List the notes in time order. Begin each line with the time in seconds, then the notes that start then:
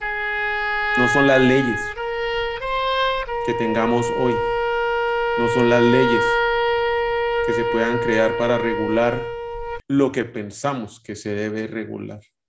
0.00 G#4
1.96 A#4
2.60 C5
3.27 A#4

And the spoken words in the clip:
No son las leyes que tengamos hoy, no son las leyes que se puedan crear para regular lo que pensamos que se debe regular.